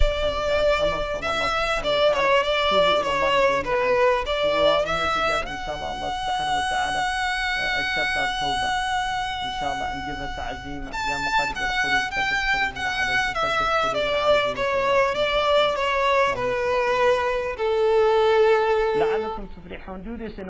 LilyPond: \new Staff \with { instrumentName = "violin" } { \time 4/4 \tempo 4 = 99 d''2 e''4 d''8 cis''8 | d''4 cis''4 b'4 d''4 | e''4 fis''2.~ | fis''1~ |
fis''2 a''4 fis''4 | g''4 fis''4 e''4 d''4 | cis''4 d''4 cis''4 b'4~ | b'4 a'2. | }